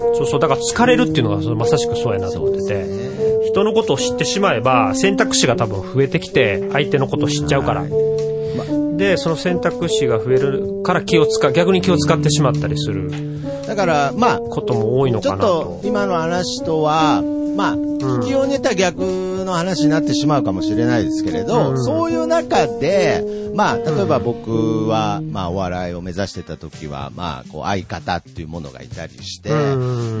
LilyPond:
\new Staff \with { instrumentName = "tuba" } { \time 4/4 \tempo 4 = 76 ais4 dis4 ais4 g4 | a4 b4 c'4 fis4 | g4 d4 a4 d'8 cis'8 | b8 a8 g4 a4 d4~ |
d4 cis'8 b8 ais8 gis8 fis4 | b4 cis'8 d'4. b4 | cis'4 d'4 dis'4 ais4 | b8 ais8 gis4 ais4 dis4 | }